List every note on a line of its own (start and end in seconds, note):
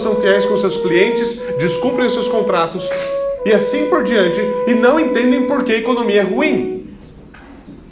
0.00 0.66 B4
0.66 1.35 A#4
1.36 2.73 B4
2.75 3.38 C#5
3.38 5.76 B4
5.81 6.15 A#4
6.15 6.83 F#4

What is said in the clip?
são fiéis com seus clientes, descumprem os seus contratos e assim por diante, e não entendem por que a economia é ruim.